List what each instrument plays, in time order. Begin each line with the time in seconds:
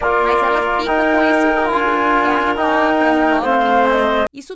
0.00 cello A#3, trombone F4, clarinet A#4, flute D5
0.85 trombone D#4, cello D#4, flute G5
1.67 cello D4, trombone F4, flute G#5
2.56 trombone D#4, cello D#4, flute G5
3.41 cello A3, trombone C4, clarinet C5, flute F5
3.89 flute D#5